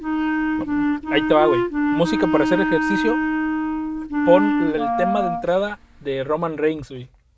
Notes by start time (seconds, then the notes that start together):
0.00 D#4
0.64 D4
1.03 D#4
1.35 F4
1.69 D4
2.01 D#4
4.09 D4
4.75 A#3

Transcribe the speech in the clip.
Ahí te va, güey. Música para hacer ejercicio. Pon el tema de entrada de Roman Reigns, güey.